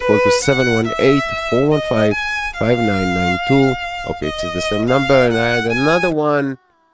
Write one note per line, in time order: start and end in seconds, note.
0.00 0.41 B4
0.41 0.84 F#5
0.84 1.68 E5
1.71 2.10 D#5
2.10 2.53 G#5
2.53 4.22 F5
4.22 4.85 D#5
4.87 5.29 F5
5.30 5.69 F#5
5.69 6.11 G#5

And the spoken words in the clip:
call to 718 415 5992. Okay, it's the same number. And I had another one.